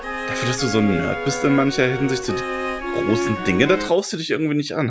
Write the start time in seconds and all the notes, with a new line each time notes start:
0.00 C4 G#4 D#5 G#5
0.56 C#4 C#5 F5
1.12 B3
1.66 A#3 F#4 F#5
2.26 C4 D#5 G#5
2.80 C#4 F4 C#5
3.36 F#3 D#4 F#5
3.62 G#3 C5